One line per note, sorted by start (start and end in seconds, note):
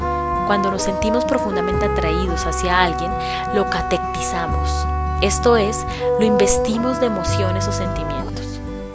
0.00 0.75 F4
0.77 1.50 D#4
1.50 2.25 G#4
2.27 5.97 F#4
5.97 6.72 B3
6.76 8.26 E4